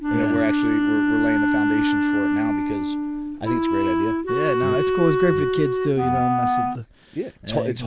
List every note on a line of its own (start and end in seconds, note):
0.00 3.38 D4
3.43 4.24 E4
4.24 5.93 F#4
5.93 6.75 B3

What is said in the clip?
You know, we're actually we're we're laying the foundations for it now because I think it's a great idea. Yeah, no, it's cool. It's great for the kids too. You know, mess with the Yeah, it's, it's and stuff.